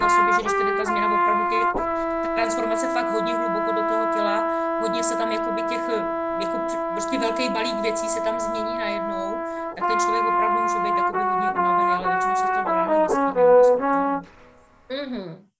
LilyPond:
\new Staff \with { instrumentName = "trombone" } { \time 4/4 \tempo 4 = 135 f'4 g'4 f'2 | e'1~ | e'1~ | e'1~ |
e'1~ | e'2 f'2~ | f'4 fis'4 f'4 fis'4~ | fis'8 e'8 dis'8 cis'8 b4 cis'4 | }